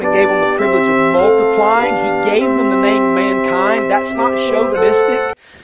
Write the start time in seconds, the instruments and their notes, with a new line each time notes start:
0.00 tuba B3, trombone D4, horn G4, trumpet D5
0.58 trombone C4, tuba C4, trumpet E5
1.17 tuba A3, horn A4, trumpet F5
1.79 tuba B3, trombone D4, horn G4
2.38 trombone C4, tuba C4, trumpet E5
4.14 trombone G4, horn C5
4.46 tuba B3
4.74 tuba A3, trombone A4, trumpet F#5